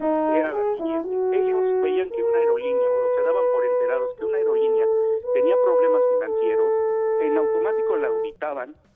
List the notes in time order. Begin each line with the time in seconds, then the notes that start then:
0.00 D#4
0.51 G#4
0.79 E4
1.03 F#4
2.10 A#4
2.59 B4
4.19 A4
5.23 B4
6.24 A4